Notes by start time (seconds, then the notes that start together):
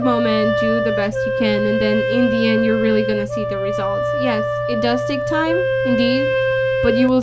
0.00 D5
1.12 C5
3.28 D5
5.46 C5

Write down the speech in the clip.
moment, do the best you can, and then in the end, you're really gonna see the results. Yes, it does take time, indeed, but you will